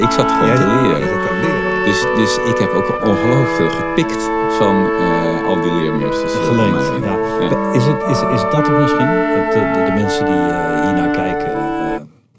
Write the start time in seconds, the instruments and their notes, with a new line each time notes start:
0.00 bassoon A3, clarinet C#4, oboe E4, flute A4
0.48 bassoon G#3, flute B4
0.98 bassoon F#3, clarinet F#4, oboe A4, flute C#5
1.99 bassoon B3, flute D5
2.98 bassoon E3, clarinet E4, oboe G#4
3.99 bassoon A3, oboe A4, flute C#5
5.99 bassoon G#3, flute B4, oboe B4
6.99 bassoon A3, oboe A4, flute C#5
7.47 bassoon G3
7.99 bassoon F#3, clarinet A3, flute D5
8.51 bassoon D3, clarinet D4
8.96 bassoon A3, flute E5
9.50 clarinet C#4
10.00 bassoon D3, clarinet D4, flute F#5
11.50 clarinet E4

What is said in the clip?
Ik zat gewoon Jij- te leren. zit te leren. ja. Dus, dus ik heb ook ongelooflijk veel gepikt van eh, al die leermeesters eh, om Geleend, mij heen. ja. Ja. Is, het, is, is dat het misschien? De, de, de mensen die eh, hiernaar kijken, eh,